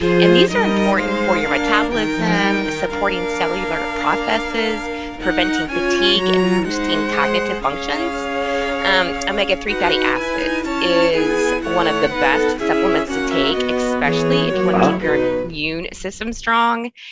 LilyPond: <<
  \new Staff \with { instrumentName = "violin" } { \time 4/4 \tempo 4 = 124 c''4 dis''4 f''2 | g''2 f''2~ | f''2~ f''8. fis''4 gis''16~ | gis''8. ais''4 fis''2 f''16~ |
f''1 | fis''4 gis''4 a''4 gis''4 | fis''2 e''4 fis''8 e''8 | dis''4 cis''2 b'4 | }
  \new Staff \with { instrumentName = "violin" } { \time 4/4 gis'4 ais'4 c''4 ais'4~ | ais'1~ | ais'2.~ ais'8. cis''16~ | cis''4.~ cis''16 c''2 cis''16~ |
cis''1 | b'2 cis''4 gis'4 | cis''4 b'8 a'8 gis'4 fis'4~ | fis'4 gis'4 fis'8 e'8 dis'4 | }
  \new Staff \with { instrumentName = "viola" } { \time 4/4 f'4 dis'2 d'4 | dis'2 d'2~ | d'2~ d'8. dis'4 f'16~ | f'8. fis'8 f'8 dis'4 gis'4~ gis'16~ |
gis'1 | fis'4 e'2.~ | e'4 dis'4 e'4 cis'4 | b2 ais4 fis4 | }
  \new Staff \with { instrumentName = "cello" } { \time 4/4 f4 g4 gis4 ais4 | dis8 f8 g8 dis8 ais2~ | ais2~ ais8. dis'4 cis'16~ | cis'8. fis4 gis2 cis'16~ |
cis'1 | dis'4 e'8 dis'8 cis'4 b4 | a4 b4 cis'4 ais4 | b4 e4 fis4 b,4 | }
>>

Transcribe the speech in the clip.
And these are important for your metabolism, supporting cellular processes, preventing fatigue, and boosting cognitive functions. Um, Omega 3 fatty acids is one of the best supplements to take, especially if you want to uh-huh. keep your immune system strong,